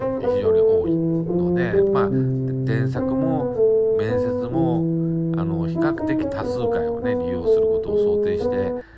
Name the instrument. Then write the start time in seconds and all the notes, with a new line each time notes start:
tuba
0.00 C4
0.23 B3
0.43 A3
0.83 E3
1.28 F3
1.71 G3
2.09 C3
2.96 C4
3.38 B3
3.55 A3
4.08 B3
4.51 E3
5.75 E4
5.99 D#4
6.20 C#4
6.42 B3
6.60 A#3
7.01 B3
7.43 A3
7.86 G#3
8.39 B3